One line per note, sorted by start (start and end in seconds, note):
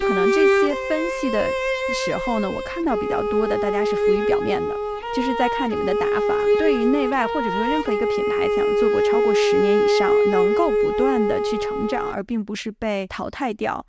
0.00 0.69 G4
0.69 2.83 C5
2.88 5.02 G#4
5.02 5.70 A#4
5.70 7.13 G#4
7.16 7.85 A#4
7.85 12.13 G#4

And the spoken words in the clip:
可能这些分析的时候呢，我看到比较多的，大家是浮于表面的。就是在看你们的打法，对于内外或者说任何一个品牌，想做过超过十年以上，能够不断的去成长，而并不是被淘汰掉。